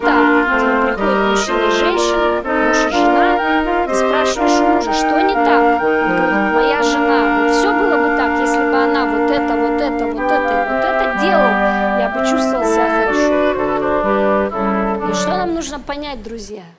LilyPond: <<
  \new Staff \with { instrumentName = "flute" } { \time 4/4 \tempo 4 = 124 ais'4 c''4 dis''2 | d''4 dis''4 f''4 g''8 f''8 | dis''4 f''4 g''4 f''4 | g''2 f''2~ |
f''1~ | f''4 g''8 f''8 e''4 d''4~ | d''4 e''2 d''4 | c''16 b'16 c''8 b'4 a'2 | }
  \new Staff \with { instrumentName = "oboe" } { \time 4/4 f'2 ais'4 c''4 | ais'4 a'4 ais'2 | c''4 ais'2.~ | ais'1~ |
ais'1~ | ais'4 g'2.~ | g'2 a'4. b'8 | a'8 d'4. e'4 d'4 | }
  \new Staff \with { instrumentName = "clarinet" } { \time 4/4 d'4 c'4 g'4 f'4~ | f'4 dis'4 f'4 dis'8 f'8 | g'4 f'4 dis'4 d'4 | dis'2 d'2~ |
d'1~ | d'2 c'4 b4~ | b4 c'4 e'4 fis'4~ | fis'4 g'4 g4 fis4 | }
  \new Staff \with { instrumentName = "bassoon" } { \time 4/4 ais4 a4 g4 a4 | ais4 c'4 d'4 dis'4 | c'4 d'4 dis'4 ais4 | dis8 f8 g8 dis8 ais2~ |
ais1~ | ais4 b4 c'4 g4~ | g4 c'4 a4 d'4 | d4 g4 cis4 d4 | }
>>